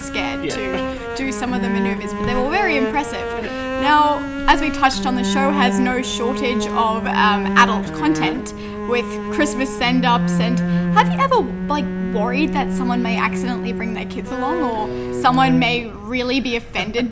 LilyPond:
\new Staff \with { instrumentName = "cello" } { \time 4/4 \tempo 4 = 122 cis'4 c'4 ais8 gis8 g4 | gis4 a4 ais4 c'4 | cis'2 g2 | gis2 g2 |
dis4 gis2. | f2. fis4~ | fis1~ | fis4 b4 b,4 e4 | }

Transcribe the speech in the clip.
scared Yeah. to do some of the maneuvers. But they were very impressive. Now, as we touched on, the show has no shortage of um, adult content with Christmas send ups. And have you ever like worried that someone may accidentally bring their kids along, or someone may really be offended